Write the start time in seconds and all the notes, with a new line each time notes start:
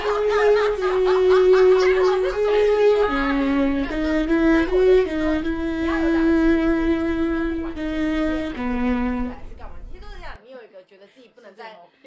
0.00 G#4
0.77 F#4
2.32 G#4
3.08 C#4
3.90 D#4
4.28 E4
4.66 F#4
5.05 D#4
5.43 E4
7.76 D#4
8.56 B3